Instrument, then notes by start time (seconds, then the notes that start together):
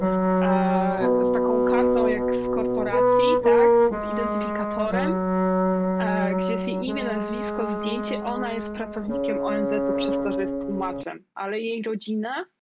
bassoon
0.00 F#3
0.97 B2
2.90 B3
3.42 A#3
3.90 G#3
4.90 F#3
6.86 G#3
9.07 C#3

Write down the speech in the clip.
e, z taką kartą jak z korporacji, tak? Z identyfikatorem, e, gdzie jest jej imię, nazwisko, zdjęcie. Ona jest pracownikiem ONZ-u przez to, że jest tłumaczem, ale jej rodzina